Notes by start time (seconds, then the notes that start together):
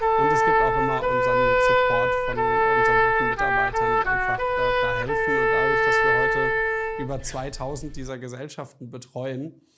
0.00 A4
1.01 B4
2.36 A4
3.36 G4
3.73 A4
4.04 F#4
4.38 B4
5.07 A4